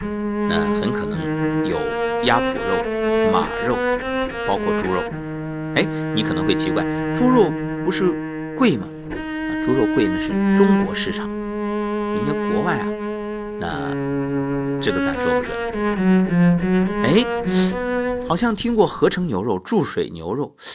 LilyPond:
\new Staff \with { instrumentName = "cello" } { \time 4/4 \tempo 4 = 105 gis2 dis4 ais4 | c'8 ais8 a4 ais8 b8 c'8 ais8 | gis8 ais8 dis2.~ | dis1 |
dis'2 g4 gis4~ | gis1 | cis2 cis'8 b8 ais8 gis8 | fis8 f8 fis8 gis8 ais8 fis8 b4 | }